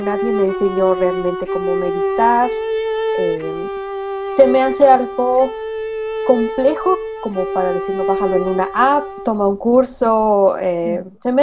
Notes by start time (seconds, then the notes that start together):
0.00 G4
0.47 F#4
1.46 G4
2.41 A4
3.40 G4
5.39 A4
7.32 G4